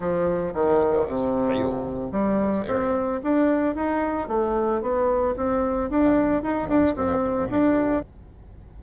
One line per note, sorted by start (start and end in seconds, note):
0.00 0.53 F3
0.54 1.07 D#3
1.07 2.11 C3
2.11 2.65 G3
2.67 3.20 C4
3.23 3.75 D4
3.75 4.28 D#4
4.28 4.81 A3
4.81 5.35 B3
5.36 5.90 C4
5.90 6.43 D4
6.43 6.68 D#4
6.68 6.95 D4
6.95 7.49 C4
7.49 8.03 D4